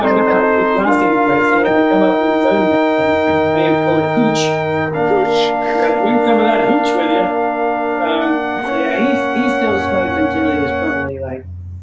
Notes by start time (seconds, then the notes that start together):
0.00 C4 D#4 A4 C5
0.82 D4 F4 A#4 F5
1.62 D#4 G5
3.29 D#3
4.93 A#3 D4 F5
8.20 F#5
8.64 C#4 C#5